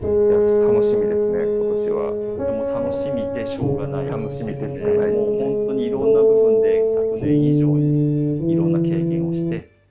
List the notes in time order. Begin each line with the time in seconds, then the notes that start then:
0.02 G#3
2.37 C#4
3.61 C#3
4.80 G#3
6.01 A3
7.22 D3
8.39 E3